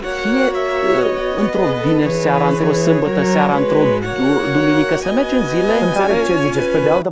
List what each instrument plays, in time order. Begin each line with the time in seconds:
0.00 cello A#3, viola F#4, violin C#5 F#5
0.54 violin E5
1.00 cello B3, violin D#5
1.52 viola G#4, violin B4
1.77 viola A4
2.03 cello E3, viola G#4, violin C#5
3.03 cello F#3, viola F#4, violin A#4
3.51 cello G#3, violin B4
4.01 cello A#3, violin C#5 F#5
5.01 cello B3, violin D#5 G#5
6.02 cello C#4, viola F4, violin C#5
6.55 violin B4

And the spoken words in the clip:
fie într-o vineri seara, într-o sâmbătă seara, într-o du- duminică, să mergem zile în Înțeleg care... ce ziceți. Pe de altă